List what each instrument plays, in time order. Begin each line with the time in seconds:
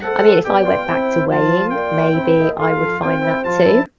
0.00 tuba A3, trombone A4, horn C5, trumpet F#5
0.44 tuba B3, trombone G4, horn D5, trumpet G5
0.64 trombone F4
0.85 tuba C4, trombone E4, horn C5
1.28 tuba F3, trombone F4, trumpet A5
1.69 tuba A#3, horn D5, trumpet G5
2.12 tuba C4, trombone E4, horn C5
2.38 tuba A#3, horn D#5
2.57 tuba A3, trombone F4, horn A4, trumpet F5
2.77 tuba F3
3.01 tuba C4, horn C5, trumpet G5
3.21 trombone E4
3.44 tuba F3, trombone F4, trumpet A5
3.64 trombone E4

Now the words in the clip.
I mean, if I went back to weighing, maybe I would find that too.